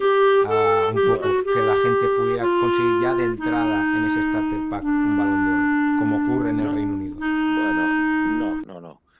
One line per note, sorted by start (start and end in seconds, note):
0.00 0.47 G4
0.47 0.93 A4
0.93 1.17 G4
1.19 1.43 F#4
1.44 2.39 G4
2.39 3.35 F4
3.37 4.79 D#4
4.79 7.18 D4
7.18 8.62 D#4